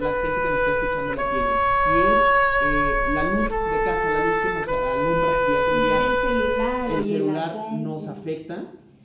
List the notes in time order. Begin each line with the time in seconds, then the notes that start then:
0.00 B4
1.17 C#5
3.50 A4
4.66 B4